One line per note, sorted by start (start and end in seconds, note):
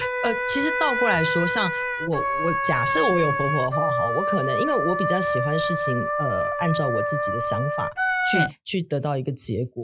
0.00 2.11 B4
2.12 3.70 C#5
3.70 7.95 D5
7.96 8.49 F#5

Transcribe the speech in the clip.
呃，其实倒过来说，像我我假设我有婆婆的话哈，我可能因为我比较喜欢事情，呃，按照我自己的想法去去得到一个结果。